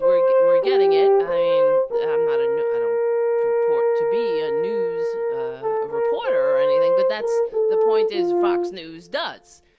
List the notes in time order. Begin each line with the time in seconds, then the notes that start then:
0.00 C5
0.63 G4
1.26 C5
1.90 A#4
5.61 A4
5.89 A#4
6.24 C5
7.19 A#4
7.52 A4
8.13 F4